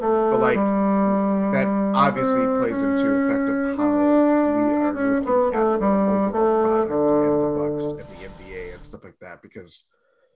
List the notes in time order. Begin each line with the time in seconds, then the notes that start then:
0.00 A3
0.53 G3
2.14 C4
2.68 C#4
3.76 D4
4.94 C#4
5.25 B3
5.52 A3
5.79 G3
6.32 A3
6.87 D3